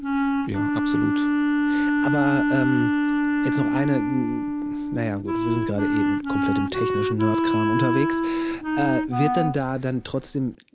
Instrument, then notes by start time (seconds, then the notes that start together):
clarinet
0.00 C#4
0.51 D4
5.24 E4
5.74 D4
6.21 C#4
6.70 F#4
7.15 E4
8.60 D#4
9.07 B3